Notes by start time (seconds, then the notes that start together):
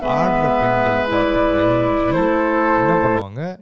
0.00 G#3 B3 B4 E5
1.06 E4 D5
2.12 A3 A4 C5